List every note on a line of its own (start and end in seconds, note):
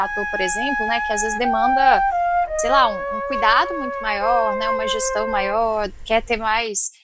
0.00 1.40 G#5
1.43 2.11 G5
2.11 2.46 F5
2.46 2.81 D#5
2.82 4.20 C#5
4.20 5.59 C5